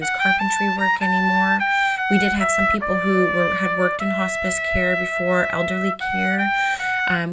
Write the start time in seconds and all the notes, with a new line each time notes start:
0.01 F#5
0.20 G5
0.39 A5
0.78 A#5
1.00 A5
1.59 G5
1.97 F#5
2.39 E5
2.81 D5
3.99 E5
5.99 F#5
6.38 G5
6.78 F#5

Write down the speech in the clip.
his carpentry work anymore. We did have some people who were had worked in hospice care before, elderly care. Um,